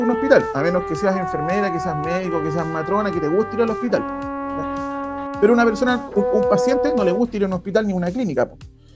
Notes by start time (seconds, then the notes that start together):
0.00 A4
0.57 G4
1.11 F#4
2.23 G4
3.89 C#4
6.13 B3